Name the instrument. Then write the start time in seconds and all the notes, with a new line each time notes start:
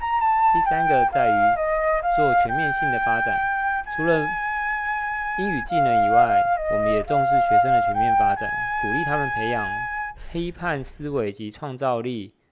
flute
0.00 A#5
0.20 A5
0.65 G5
1.11 F5
1.56 D#5
2.02 F5
2.48 G5
3.85 G#5
5.68 F5
6.57 D#5
7.06 F5
7.93 G5
8.36 G#5